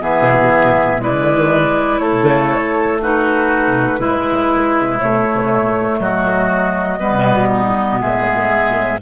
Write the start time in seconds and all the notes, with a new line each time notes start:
0.00 E3 B3 G#4 E5
0.99 G#3 E4 B4 D5
1.98 A3 A4 C#5
3.01 D#4 F#4 B4
3.98 G#3 E4
4.99 A3 C#5
5.99 F#3 F#4 D#5
6.99 G3 B3 B4
7.48 D#4
8.00 G#3 G#4 E5